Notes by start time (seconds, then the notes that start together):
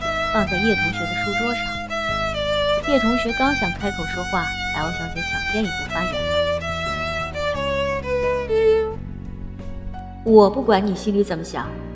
0.00 E5
0.46 G5
0.93 F5
1.89 E5
2.34 D5
2.83 E5
3.28 G5
3.80 F#5
5.15 G5
5.64 F#5
5.89 E5
6.12 D5
6.61 E5
7.34 D5
7.54 C#5
8.03 B4
8.48 A4